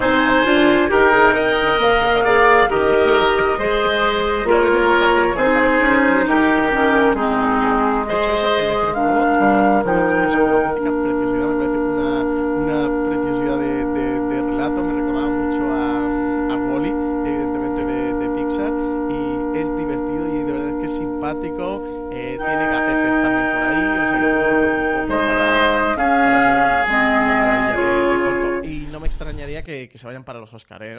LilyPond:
<<
  \new Staff \with { instrumentName = "flute" } { \time 4/4 \tempo 4 = 67 gis''4 g''4 f''4 dis''4~ | dis''4 cis''4 c''4 ais'4 | gis'4 dis''4 f''4 g''4 | f''1~ |
f''1~ | f''1~ | f''4 g''2. | dis''4 f''4 dis''4 cis''4 | }
  \new Staff \with { instrumentName = "oboe" } { \time 4/4 c''4 ais'8 dis''4 d''8 ais'4 | c''4 ais'4 gis'4 g'4 | dis'4 c''4 ais'2~ | ais'1~ |
ais'1~ | ais'1~ | ais'1 | c''4 gis'2. | }
  \new Staff \with { instrumentName = "clarinet" } { \time 4/4 dis'8 f'8 g'16 gis'16 ais'4 gis'8 g'4 | gis'4 f'4 dis'4. cis'8 | c'4 gis'4 d'4 dis'4 | d'1~ |
d'1~ | d'1~ | d'4 dis'2.~ | dis'4 cis'4 c'4 f'4 | }
  \new Staff \with { instrumentName = "bassoon" } { \time 4/4 c'8 d'8 dis'4 ais4 dis4 | gis4 ais4 c'8 cis'8 dis'8 dis8 | gis2~ gis8 g8 f8 dis8 | ais1~ |
ais1~ | ais1~ | ais4 dis'2 dis4 | gis4 cis'4 gis4 cis4 | }
>>